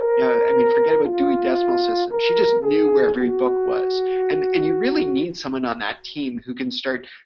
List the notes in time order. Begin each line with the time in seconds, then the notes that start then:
0.00 A#4
1.04 F4
2.10 A#4
2.62 G#4
3.19 F#4